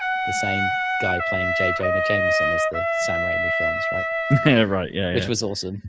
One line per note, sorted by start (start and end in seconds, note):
0.00 1.19 F#5
1.19 1.79 E5
1.82 2.72 D#5
2.73 4.53 E5